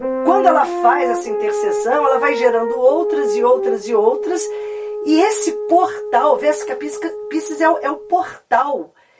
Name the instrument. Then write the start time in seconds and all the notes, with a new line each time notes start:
horn
0.00 C4
0.62 F4
1.23 G#4
1.89 A#4
2.85 G#4
3.51 G4
3.79 G#4